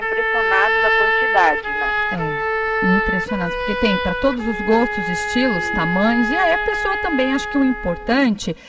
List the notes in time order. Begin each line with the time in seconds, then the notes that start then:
0.00 A4
1.63 G#4
2.18 A4
3.27 B4
4.38 G#4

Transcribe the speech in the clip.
impressionados a quantidade, né? É. Impressionantes, porque tem para todos os gostos, estilos, tamanhos, e aí a pessoa também acho que o importante